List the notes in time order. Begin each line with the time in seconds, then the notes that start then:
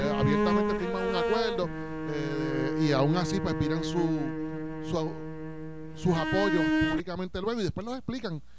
0.00 G#3
0.80 A#3
1.62 D#3
6.14 D#4